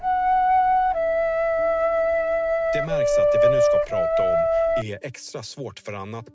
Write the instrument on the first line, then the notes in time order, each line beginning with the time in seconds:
flute
0.00 F#5
0.93 E5
2.89 D5
3.89 E5